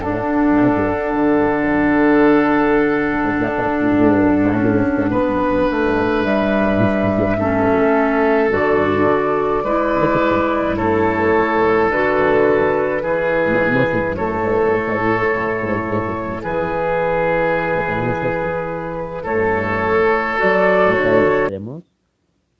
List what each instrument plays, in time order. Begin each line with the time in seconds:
0.00 bassoon D4, clarinet D4, oboe A4, flute F#5
1.13 bassoon D3
3.41 bassoon D4
4.53 bassoon C#4
5.10 bassoon B3, oboe B4
5.70 bassoon A3
6.23 bassoon G3, flute E5
7.38 bassoon A3, clarinet C#4, oboe A4
8.49 bassoon D3, clarinet F#4, flute D5
9.63 bassoon G#3, clarinet E4, oboe B4
10.76 bassoon A3, oboe A4, flute C#5
11.88 bassoon D3, clarinet F#4, flute B4
13.01 bassoon E3, clarinet E4, oboe G#4
14.15 bassoon A3, oboe A4, flute C#5
15.31 bassoon A2
16.42 bassoon E3, oboe G#4, flute B4
19.22 bassoon A3, oboe A4, flute C#5
20.37 bassoon F#3, clarinet F#4, flute D5
20.93 bassoon D3, flute C#5